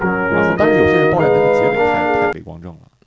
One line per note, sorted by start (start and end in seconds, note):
0.00 0.29 F#3
0.00 0.59 C#4
0.00 0.57 A#4
0.29 0.58 F3
0.29 0.58 G#3
0.57 1.17 D#3
0.57 1.15 A#3
0.57 1.16 F#4
0.57 1.16 D#5
1.15 1.76 G#3
1.15 1.74 D#4
1.15 1.75 B4
1.15 2.33 F5
1.75 2.33 A#3
1.75 2.33 D4
1.75 2.04 A#4
2.06 2.33 G#4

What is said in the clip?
然后，但是有些人抱怨他那个结尾太太伪光正了，